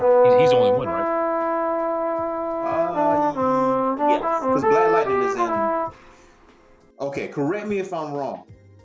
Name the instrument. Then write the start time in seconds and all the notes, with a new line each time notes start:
trombone
0.00 B3
0.83 E4
2.93 D4
3.34 C4
3.97 D4
4.22 E4
4.41 C4
4.62 A4
5.05 G4
5.37 F4
5.48 E4